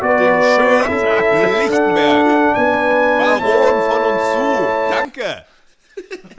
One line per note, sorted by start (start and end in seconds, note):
0.00 0.86 B3
0.00 0.85 F#4
0.00 0.87 B4
0.00 0.83 D5
0.83 1.67 C#4
0.83 1.71 E4
0.83 2.56 A4
0.83 1.67 E5
1.67 2.52 D4
1.67 3.39 D4
1.67 2.54 F#5
2.54 3.41 B3
2.54 3.39 B4
2.54 3.39 G#5
3.39 5.05 A3
3.39 5.05 E4
3.39 5.05 C#5
3.39 5.05 A5